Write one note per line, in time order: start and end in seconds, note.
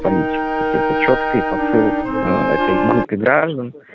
0.00 1.03 D#3
0.00 2.54 D#4
0.00 2.03 A#4
0.00 2.06 G5
1.03 1.54 D#4
1.56 2.05 D4
2.03 2.55 C4
2.03 3.05 C5
2.03 3.05 G#5
2.55 3.05 D4
2.55 3.05 F4